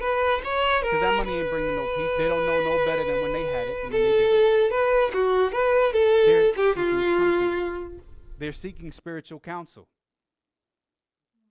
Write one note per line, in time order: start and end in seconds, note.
0.00 0.41 B4
0.44 0.82 C#5
0.82 1.23 A#4
1.24 3.90 B4
3.91 4.71 A4
4.71 5.11 B4
5.13 5.52 F#4
5.52 5.92 B4
5.92 6.54 A4
6.56 6.76 G4
6.76 7.98 F4